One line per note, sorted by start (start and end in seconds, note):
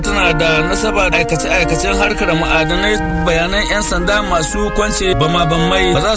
0.00 1.07 A#2
0.00 1.32 D4
0.00 1.06 F4
0.00 1.06 A#4
1.06 1.32 A#3
1.06 3.95 A#4
1.06 2.13 F5
1.32 1.58 C4
1.32 1.59 D#4
1.59 1.85 D4
1.59 1.86 F4
1.86 2.12 A#3
1.86 2.12 D4
2.12 3.96 D#4
2.12 4.50 D#4
2.12 3.43 G5
3.43 3.96 A#5
3.96 4.48 C4
3.96 4.50 G#4
3.96 5.02 G#5
4.48 5.01 G#3
4.48 5.53 G#4
4.48 5.00 C5
5.00 5.54 C#4
5.00 6.05 C#5
5.00 5.55 F5
5.53 6.06 A#3
5.53 6.05 C#4
5.53 6.06 F#5